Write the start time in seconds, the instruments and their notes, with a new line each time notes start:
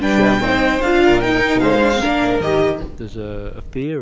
0.00 cello G3, viola D4, violin B4 G5
0.40 cello C4, viola D#4, violin C5
0.81 cello D4, viola F4, violin F5
1.05 violin A#4
1.21 viola D#4, cello D#4, violin G5
1.59 cello G#3, violin C5 F5
1.82 viola D4
1.95 viola C4, violin A#4
2.01 cello A#3, viola D4
2.40 cello D#3, viola G4, violin D#5